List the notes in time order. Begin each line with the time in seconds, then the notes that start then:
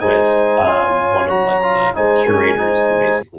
0.00 G#3 D#4 C5 G#5
0.63 C#4 F4 C#5
1.28 F#3 F#4 A#5
1.62 F4
1.94 G#3 D#4 C5 G#5
2.25 C#4 A#4
2.57 D#4 C5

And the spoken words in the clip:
with um, one of like the curators and basically